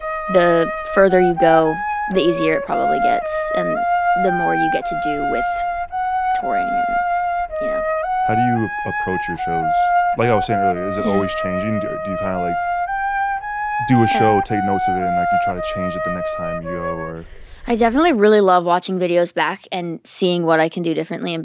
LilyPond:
\new Staff \with { instrumentName = "flute" } { \time 4/4 \tempo 4 = 112 dis''2 fis''8 g''8 gis''4 | cis''4 f''4 dis''4 f''4 | g''4 f''2 fis''4 | f''2 dis''4 fis''4 |
gis''4. fis''8 f''4 fis''8 f''8 | dis''2. f''4 | g''4 gis''4 g''4 fis''4 | f''4 dis''2 cis''4 | }